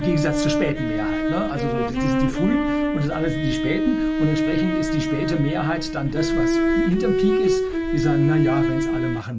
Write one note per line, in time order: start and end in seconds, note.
0.00 0.75 D4
0.75 1.52 D#4
1.56 1.93 A#3
1.93 2.32 C4
2.34 3.09 D4
3.09 6.14 D#4
6.14 6.91 E4
6.93 7.70 F#4
7.71 9.21 E4